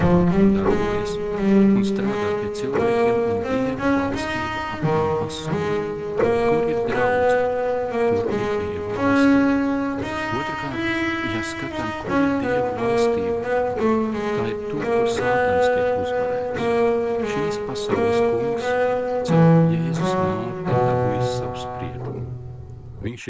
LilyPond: \new Staff \with { instrumentName = "double bass" } { \time 4/4 \tempo 4 = 87 f8 g8 gis4 g4 gis4 | ais4 c'8 cis'8 dis'4 dis4 | gis4 ais4 b4. ais8 | gis4 cis'4. dis'4 e'8~ |
e'4 dis'8 cis'8 b8 ais4 b8 | a8 gis4 ais8 b2 | ais4 gis4 ais4 b4 | e4 fis4 b,2 | }